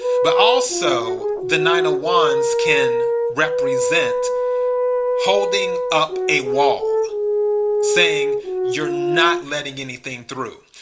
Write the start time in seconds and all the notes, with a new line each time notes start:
0.00 B4
0.70 F4
1.00 F#4
1.20 G#4
1.37 F#4
2.01 A#4
3.40 B4
6.09 F#4
6.42 G#4
6.78 A4
7.08 G#4
8.43 F#4
8.77 F4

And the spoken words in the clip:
But also the 9 of wands can represent holding up a wall saying you're not letting anything through.